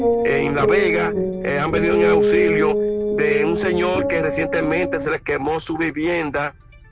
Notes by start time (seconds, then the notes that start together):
0.00 A#3
0.59 G#3
1.13 F#3
1.71 G#3
3.94 C#4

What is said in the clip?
en La Vega, eh, han venido en auxilio de un señor que recientemente se le quemó su vivienda,